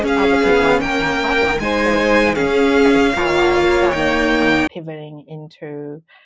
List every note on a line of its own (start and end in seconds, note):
0.00 1.56 C#4
0.00 0.42 C#4
0.00 0.81 G#4
0.06 0.80 F5
0.42 0.80 B3
0.80 1.58 A#3
0.80 1.61 A#4
0.80 1.58 G5
1.59 2.35 G#3
1.59 2.36 D#4
1.59 2.34 C5
1.59 2.34 G#5
2.34 3.13 C#4
2.34 3.14 C#4
2.34 3.12 G#4
2.34 3.90 F5
3.14 3.92 A#3
3.14 3.94 F4
3.14 4.67 C#5
3.91 4.67 A#3
3.91 4.67 D#4
3.91 4.67 G5